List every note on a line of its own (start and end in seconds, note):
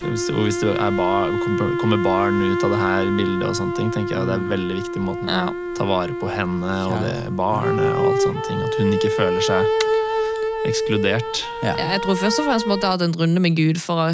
0.01 7.61 F4
7.61 8.33 G4
8.33 11.37 A4
11.40 12.92 A#4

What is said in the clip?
Hvis, og hvis det er bar, kommer kommer barn ut av det her bildet, og sånne ting, tenker jeg det er veldig viktig måten Ja. å ta vare på henne og det barnet og alt sånne ting. At hun ikke føler seg ekskludert. Ja. Ja, Jeg tror først og fremst måtte jeg hatt en runde med Gud for å